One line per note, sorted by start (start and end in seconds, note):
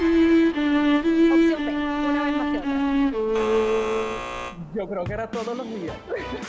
0.00 0.52 E4
0.55 1.03 D4
1.03 1.55 E4
1.57 2.61 D4
2.63 3.12 C#4
3.12 4.16 A3